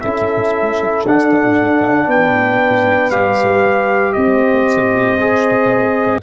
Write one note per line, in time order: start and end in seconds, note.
0.00 1.05 C#4
0.00 1.05 E4
0.00 2.06 A4
0.00 1.03 E5
1.05 2.07 D4
1.05 3.11 D4
1.05 2.09 F#5
2.06 3.10 B3
2.06 4.13 B4
2.06 3.10 G5
3.10 4.13 G3
3.10 5.18 G4
3.10 4.12 F5
4.12 6.18 C4
4.12 6.18 C5
4.12 6.18 D#5
5.20 6.18 G#4